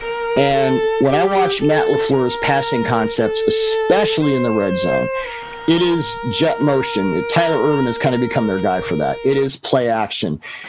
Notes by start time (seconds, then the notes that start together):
0.00 A#4
0.53 A4
1.05 G4
1.59 A4
2.12 A#4
3.16 A4
4.20 C5
5.25 A#4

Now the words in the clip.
And when I watch Matt LaFleur's passing concepts, especially in the red zone, it is jet motion. Tyler Ervin has kind of become their guy for that. It is play action.